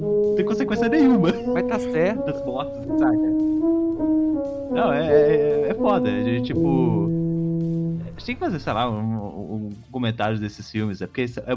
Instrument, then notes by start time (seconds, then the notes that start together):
tuba
0.00 G#3
0.74 A#3
1.44 B3
2.14 C#4
2.88 D#4
3.60 E4
3.99 D#4
4.33 C#4
4.70 B3
5.07 A3
5.77 B3
6.52 E3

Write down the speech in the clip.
Não tem consequência nenhuma Mas tá certo. das mortes, saca? Não, é, é, é foda. De, tipo. A gente tem que fazer, sei lá, um, um comentário desses filmes, é porque é